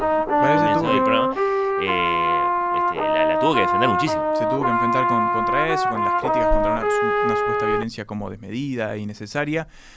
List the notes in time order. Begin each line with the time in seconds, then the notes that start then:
0.00 D#4
0.29 D4
0.85 C4
1.35 G4
1.87 F4
2.99 D#4
3.53 F4
4.06 D#4
4.62 F4
5.68 F#4
5.95 F4
6.26 D#4
6.80 G#4